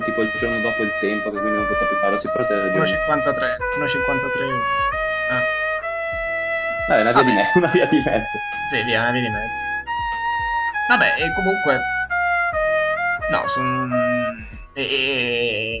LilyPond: \new Staff \with { instrumentName = "trumpet" } { \time 4/4 \tempo 4 = 134 dis''2. d''4~ | d''4 dis''2. | b'2 cis''4 dis''4~ | dis''4 e''2. |
a''4 gis''2.~ | gis''2 ais''2 | gis''4 fis''2 f''4 | dis''4 f''8 dis''8 cis''4 dis''4 | }